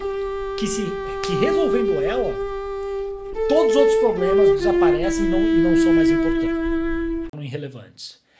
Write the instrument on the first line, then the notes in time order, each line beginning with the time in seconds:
viola
0.00 G4
3.34 A4
4.17 G4
4.60 F4
5.01 E4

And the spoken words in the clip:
que, se, que resolvendo ela, todos os outros problemas desaparecem e não, e não são mais importantes, são irrelevantes.